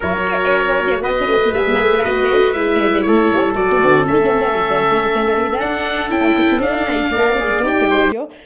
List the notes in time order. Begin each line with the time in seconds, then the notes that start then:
0.00 F#3 F#4 A#4 C#5
1.02 B3 B4 D#5
1.27 A3
1.53 G3 G#4 E5
1.78 A3
2.03 B3 F#4 D#5
2.30 A3
2.52 G#3 E4 E5
3.01 A3 A4 C#5
3.32 G3
3.55 F#3 F#4 D5
3.81 D3
4.06 A3 C#4 E5
5.59 D4 F#5
6.09 C#4 E4 G5
6.60 D4 F5
7.10 A#3 A#4 D5
7.39 G#4
7.62 D#4 G4 G5
7.90 C5